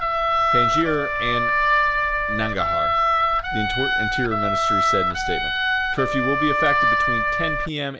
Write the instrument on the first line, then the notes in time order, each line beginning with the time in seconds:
oboe
0.00 E5
0.84 D5
2.58 E5
3.42 F#5
4.30 E5
5.14 F#5
5.97 D5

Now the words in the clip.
Panjshir, and Nangarhar, the Interior Ministry said in a statement. The curfew will be effective between 10 p.m.